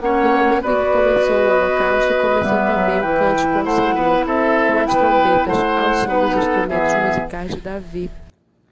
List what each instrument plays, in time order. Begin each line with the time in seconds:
0.00 bassoon A#3, clarinet C#4, oboe C#5, flute F#5
0.61 bassoon B3, clarinet F#4, oboe B4, flute D5
1.23 flute D#5
2.42 bassoon G3, clarinet B3, flute E5
2.74 bassoon F#3
3.02 bassoon E3, clarinet E4, flute G5
3.64 bassoon A3, oboe C5, flute F#5
3.94 bassoon B3, oboe B4
4.25 bassoon C4, oboe A4, flute E5
4.85 bassoon B3, oboe B4, flute G5
5.45 bassoon A3, oboe C5, flute F#5
6.06 bassoon B3, clarinet D#4, oboe B4
6.36 oboe A4
6.67 bassoon E3, clarinet B3, oboe G#4, flute E5